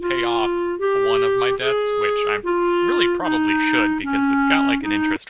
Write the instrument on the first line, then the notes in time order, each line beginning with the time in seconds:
clarinet
0.00 F4
0.78 G4
1.60 G#4
2.43 F4
3.20 D#4
4.02 C#4
4.81 D#4